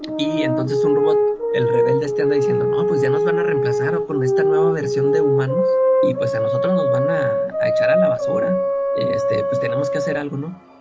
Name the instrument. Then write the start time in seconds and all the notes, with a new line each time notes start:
horn
0.00 D#4
0.66 G#4
1.39 A#4
2.03 G#4
4.09 G4
4.78 G#4
5.46 C5
6.14 C#5
7.51 D#5
8.18 C#5